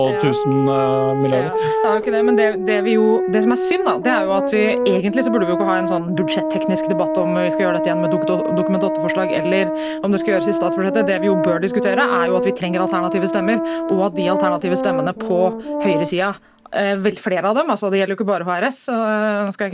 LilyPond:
\new Staff \with { instrumentName = "horn" } { \time 4/4 \tempo 4 = 119 gis'2. a'4 | gis'4 fis'2. | dis'8 cis'8 b4 e'2 | dis'1~ |
dis'1 | e'4. cis'8 dis'4 b4~ | b4 e'2. | d'4 c'4 a4 d'4 | }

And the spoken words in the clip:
ja. 1000 milliarder. Ja, det er jo ikke det, men det, det, jo, det, som er synd, da, det er jo at vi egentlig så burde vi jo ikke ha en sånn budsjetteknisk debatt om vi skal gjøre dette igjen med Dokument 8-forslag, eller om det skal gjøres i statsbudsjettet. Det vi jo bør diskutere, er jo at vi trenger alternative stemmer, og at de alternative stemmene på høyresida Eh, vel flere av dem, altså det gjelder jo ikke bare HRS, nå skal jeg